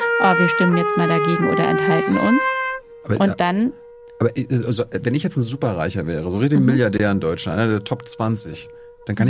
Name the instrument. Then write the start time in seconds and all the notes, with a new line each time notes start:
trumpet
0.00 A#4
0.72 G#4
1.41 G4
2.12 C5
2.80 A#4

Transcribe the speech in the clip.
Oh, wir stimmen jetzt mal dagegen oder enthalten uns. Aber, und dann. Aber also, wenn ich jetzt ein Superreicher wäre, so richtig mhm. Milliardär in Deutschland, einer der Top 20, dann kann mhm.